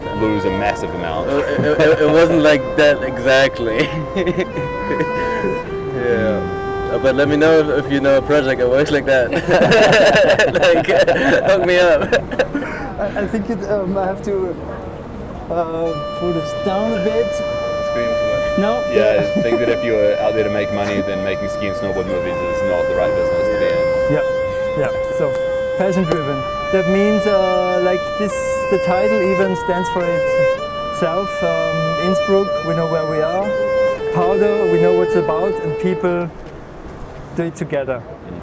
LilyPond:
\new Staff \with { instrumentName = "violin" } { \time 4/4 \tempo 4 = 53 ais'4 c''2. | b'4 g'2. | ais'1~ | ais'2 d''2~ |
d''2.~ d''8 c''8~ | c''2. d''4~ | d''4 c''4 ais'8 c''8 d''4~ | d''4. c''8 a'2 | }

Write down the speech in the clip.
lose a massive amount. it, it- it wasn't like that exactly. yeah. Uh, But let me know if, if you know a project that works like that. like, hook me up. I, I think it, um, I have to uh, pull this down a bit. Scream too much. No. Yeah, I think that if you were out there to make money, then making ski and snowboard movies is not the right business to be in. Yeah, yeah. So passion driven. That means uh, like this. The title even stands for itself. Um, Innsbruck, we know where we are. Powder, we know what's about, and people do it together.